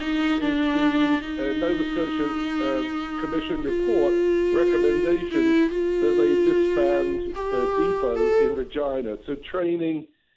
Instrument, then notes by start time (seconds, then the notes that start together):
viola
0.00 D#4
0.41 D4
1.21 D#4
3.67 F4
5.31 E4
5.70 F4
7.35 G4
8.16 A4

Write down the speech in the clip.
is the uh, Nova Scotia uh, Commission report recommendation that they disband uh, depot in Regina. So training